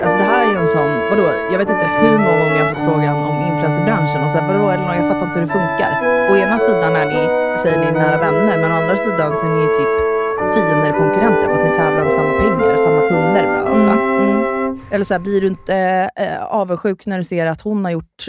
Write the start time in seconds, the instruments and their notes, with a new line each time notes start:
0.00 tuba A#3, trombone D4, horn F4, trumpet D5
0.27 horn G4
0.54 tuba A3, trombone E4, horn A4, trumpet C#5
1.64 tuba F#3, trombone D4, trumpet D5
1.97 tuba D3
2.18 tuba A3, trumpet E5
2.46 trombone C#4
2.73 tuba D3, trombone D4, trumpet F#5
4.95 tuba D4
5.47 tuba C#4, trombone E4, trumpet A5
6.00 tuba B3, horn B4, trumpet G#5
6.55 tuba A3, horn C#5, trumpet F#5
7.11 tuba B3, trombone D#4, horn B4
7.66 tuba E3, trombone E4, trumpet G#5
7.93 trombone D#4, trumpet F#5
8.16 tuba G#3, trombone E4, trumpet E5
9.29 tuba A3, horn A4, trumpet C#5
10.37 tuba F#3, trombone D4, trumpet D5
10.92 tuba G3, horn G4, trumpet B4
11.21 tuba A3
11.47 tuba B3, trumpet D5
12.02 tuba A#3, trombone C4, trumpet E5
12.58 tuba A3, horn A4, trumpet F5
13.10 tuba B3, trombone D4, horn G4
13.65 tuba C4, trombone C4, trumpet E5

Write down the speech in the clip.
Alltså, det här är ju en sån, vadå, jag vet inte hur många gånger jag har fått frågan om influencerbranschen. Och så här, vadå, Elinor, jag fattar inte hur det funkar. Å ena sidan är ni, säger ni nära vänner, men å andra sidan så är ni ju typ fiender, konkurrenter, för att ni tävlar om samma pengar, samma kunder. Bla, bla, bla. Mm, mm. Eller så här, blir du inte eh, avundsjuk när du ser att hon har gjort